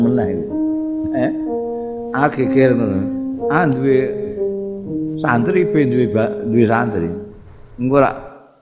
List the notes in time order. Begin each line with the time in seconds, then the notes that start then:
0.00 G#3
0.50 D#4
1.46 A#3
2.41 C4
3.39 A#3
3.87 G#3
4.35 G3
4.86 D#3
5.34 G#3